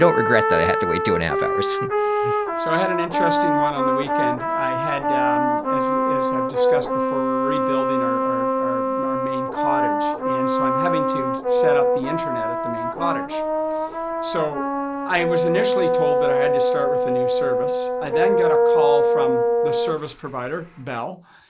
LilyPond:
\new Staff \with { instrumentName = "trombone" } { \time 4/4 \tempo 4 = 96 a'2 g'4 gis'4 | e'4 d'4 c'8 d'8 e'4 | d'4 c'4. b8 c'4~ | c'2.~ c'16 d'8.~ |
d'16 c'2 b4 e'8.~ | e'8. cis'8 dis'4 e'4 cis'8.~ | cis'16 b2.~ b8.~ | b4 ais2. | }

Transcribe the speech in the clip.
don't regret that I had to wait two and a half hours. so I had an interesting one on the weekend. I had, um, as, we, as I've discussed before, we're rebuilding our, our, our, our main cottage. And so I'm having to set up the internet at the main cottage. So I was initially told that I had to start with a new service. I then got a call from the service provider, Bell,